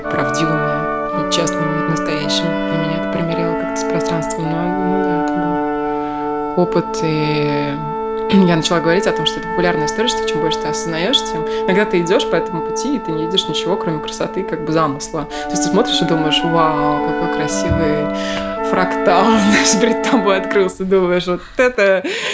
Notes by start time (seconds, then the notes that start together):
0.00 D3 A3 F#4 D5
1.10 F#3 D4 A4
2.19 G3 B4 E5
3.26 A3 C#4 A4
4.39 D3 D4 F#5
6.57 A3 C#4 E5
15.29 D4 F#5
15.86 C#4
16.38 B3 B4
16.93 A3
17.47 G3 E5
18.55 A3 C#4 A4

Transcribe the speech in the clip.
правдивыми и честными, настоящими. И меня это примерило как-то с пространством. Но, ну да, это был опыт и я начала говорить о том, что это популярная история, что чем больше ты осознаешь, тем иногда ты идешь по этому пути, и ты не видишь ничего, кроме красоты, как бы замысла. То есть ты смотришь и думаешь, вау, какой красивый фрактал, знаешь, перед тобой открылся, думаешь, вот это